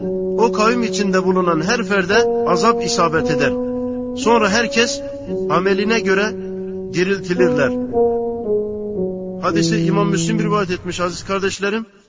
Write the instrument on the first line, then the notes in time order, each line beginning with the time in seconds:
tuba
0.00 F#3
2.11 A#3
3.17 B3
4.22 C#4
5.27 F#3
7.35 B3
7.92 A#3
8.43 G#3
8.95 F#3
9.49 E3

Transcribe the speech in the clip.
o kavim içinde bulunan her ferde azap isabet eder. Sonra herkes ameline göre diriltilirler. Hadisi İmam Müslim rivayet etmiş aziz kardeşlerim.